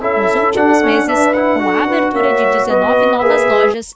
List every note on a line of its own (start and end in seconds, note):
0.00 0.54 C#4
0.00 0.54 E4
0.00 1.07 A4
0.00 0.54 E5
0.55 2.12 D4
0.55 0.81 D4
0.55 1.08 F#5
0.81 1.07 C#4
1.07 1.34 D4
1.07 1.61 B4
1.07 1.33 E5
1.33 1.58 E4
1.33 2.13 F#5
1.58 3.19 F#4
1.58 1.86 A4
1.86 2.13 B4
2.12 2.66 A#3
2.12 2.68 C#5
2.12 2.68 E5
2.68 3.20 B3
2.68 3.74 B4
2.68 3.18 D#5
3.18 3.47 A#3
3.18 3.74 G#4
3.18 3.72 E5
3.47 3.74 G#3